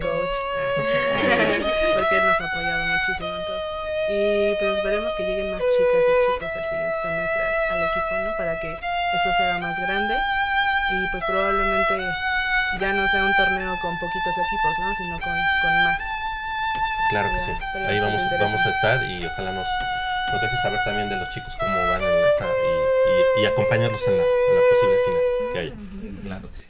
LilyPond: \new Staff \with { instrumentName = "violin" } { \time 4/4 \tempo 4 = 75 cis''2 dis''8 e''8 fis''4 | dis''2. b'4 | e''2. f''4 | g''2 e''4 fis''4 |
g''4 a''2 g''4 | a''2 g''2 | fis''2. e''8 d''8 | c''2 b'2 | }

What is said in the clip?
coach. Ah. Porque él nos ha apoyado muchísimo en todo. Y pues esperemos que lleguen más chicas y chicos el siguiente semestre al, al equipo, ¿no? Para que esto se haga más grande y pues probablemente ya no sea un torneo con poquitos equipos, ¿no? Sino con, con más. Claro que sí. Ahí vamos, vamos a estar y ojalá nos, nos dejes saber también de los chicos cómo van en esta y, y, y acompañarlos en la, en la posible final que haya. Sí.